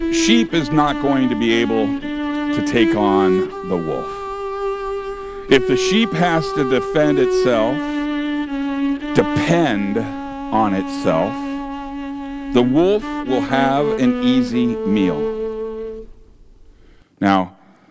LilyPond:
\new Staff \with { instrumentName = "viola" } { \time 4/4 \tempo 4 = 120 e'4 d'2 cis'4 | d'4. e'8 fis'4 g'4~ | g'2. fis'4 | g'2 fis'4 d'4~ |
d'4 cis'4 d'4 cis'4~ | cis'1~ | cis'2 d'8 cis'8 b8 a8 | b4 a2. | }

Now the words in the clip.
sheep is not going to be able to take on the wolf. If the sheep has to defend itself, depend on itself, the wolf will have an easy meal. Now,